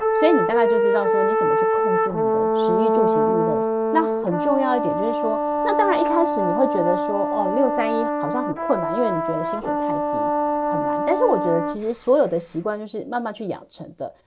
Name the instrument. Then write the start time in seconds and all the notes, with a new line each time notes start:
trombone
0.00 A4
0.50 A#4
1.03 A4
2.12 A3
4.27 D4
8.56 E4
9.64 D4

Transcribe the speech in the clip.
所以你大概就知道说你怎么去控制你的食衣住行娱乐。那很重要一点就是说，那当然一开始你会觉得说，哦，六三一好像很困难，因为你觉得薪水太低，很难。但是我觉得其实所有的习惯就是慢慢去养成的。